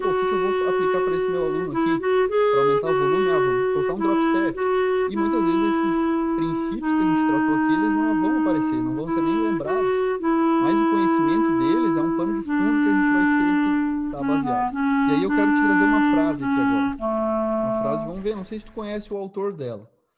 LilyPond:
\new Staff \with { instrumentName = "clarinet" } { \time 4/4 \tempo 4 = 106 fis'2. e'8 fis'8 | gis'4 fis'2 e'4 | fis'4 e'2. | dis'1 |
e'4 fis'4 e'2~ | e'2 d'2~ | d'4 cis'8 b8 cis'4 d'4~ | d'4 cis'4 a2 | }